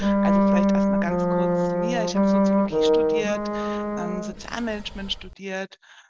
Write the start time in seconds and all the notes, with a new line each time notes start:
0.00 G3
1.06 F3
2.13 G3
2.69 D#3
3.23 G#3